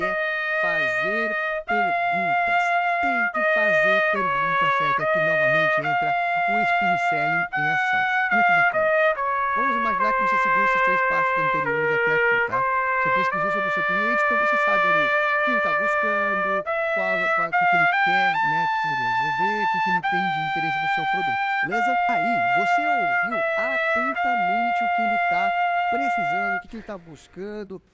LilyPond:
\new Staff \with { instrumentName = "trumpet" } { \time 4/4 \tempo 4 = 72 dis''2 f''2 | dis''4 cis''4 dis''4 f''4~ | f''4 fis''4 f''8 dis''8 cis''4 | c''2 ais'4 c''4 |
d''1 | e''4 f''8 g''8 a''2 | g''2 f''2 | e''4 f''2. | }